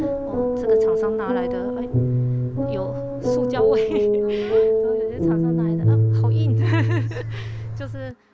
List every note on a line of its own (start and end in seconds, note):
0.00 0.32 C#4
0.33 0.64 B3
0.64 1.27 A3
1.27 1.91 B3
1.93 2.56 B2
2.56 3.21 C#4
3.23 3.56 B3
3.56 3.88 A3
3.88 4.48 G#3
4.48 5.13 A3
5.19 5.82 E3
5.82 7.11 A2